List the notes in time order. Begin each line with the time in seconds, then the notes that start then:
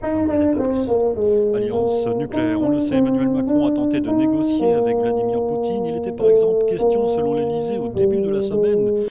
0.02 D#4
0.28 D4
0.58 C4
0.87 A#3
1.15 G#3
1.71 A#3
2.33 D#4
2.60 D4
2.91 C4
3.46 D4
4.07 D#4
4.59 A#3
6.19 A3
6.78 A#3
7.94 G3
8.50 G#3